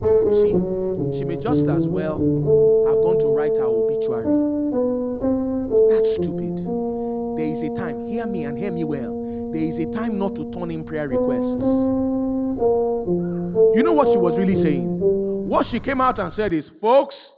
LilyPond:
\new Staff \with { instrumentName = "tuba" } { \time 4/4 \tempo 4 = 124 a8 gis8 fis4 cis4 d8 e8 | fis8 d8 a2.~ | a8. d'4 b4 c'4 a16~ | a8. f4 ais2~ ais16~ |
ais1~ | ais2. b4 | c'2 ais4 f4 | a4 ais4 f4 g4 | }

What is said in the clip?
You see, she may just as well have gone to write her obituary. That's stupid. There is a time, hear me and hear me well. There is a time not to turn in prayer requests. You know what she was really saying? What she came out and said is, folks,